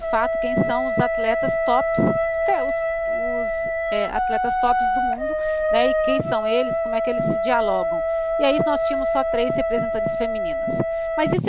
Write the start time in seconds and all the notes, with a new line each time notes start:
0.00 E5
4.11 F#5
5.17 D#5
6.19 E5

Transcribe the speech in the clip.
fato quem são os atletas tops, os, os os é, atletas tops do mundo, né? E quem são eles, como é que eles se dialogam. E aí nós tínhamos só três representantes femininas. Mas esse